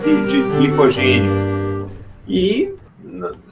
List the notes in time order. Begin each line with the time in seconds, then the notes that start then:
0.00 G3 A#3 D4 A#4
0.25 C4 G4
0.48 D3 D4 A4
0.70 C4 F#4
0.94 G2 A#3 D4 G4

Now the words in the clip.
de, de glicogênio. E